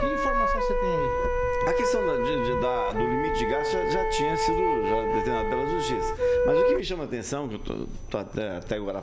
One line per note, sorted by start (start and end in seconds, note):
0.00 0.56 C#5
0.56 2.91 B4
2.94 6.17 A4
6.18 6.76 B4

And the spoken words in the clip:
Que informação você tem aí? A questão da, de, da, do limite de gasto já, já, tinha sido já determinado pela Justiça. Mas o que me chama a atenção, que eu tô, tô até, até agora há